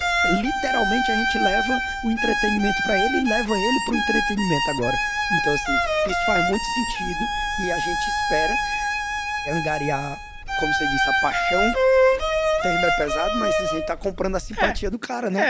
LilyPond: \new Staff \with { instrumentName = "violin" } { \time 4/4 \tempo 4 = 138 f''4 g''2.~ | g''4 gis''4 g''4. gis''8 | ais''4 gis''4 ais''4 gis''4~ | gis''4 f''8 dis''8 f''4 ais''4 |
gis''1~ | gis''1 | g''2 f''4 c''4 | dis''4 f''4 dis''2 | }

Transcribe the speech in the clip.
Literalmente a gente leva o entretenimento para ele e leva ele para o entretenimento agora. Então, assim, isso faz muito sentido e a gente espera angariar como você disse, a paixão. O termo é pesado, mas a gente tá comprando a simpatia é. do cara, né?